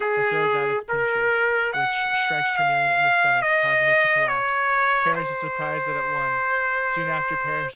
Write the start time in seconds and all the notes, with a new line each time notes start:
0.00 G#4
0.88 A#4
1.73 F#5
2.57 F5
3.42 D#5
4.28 C#5
5.15 C5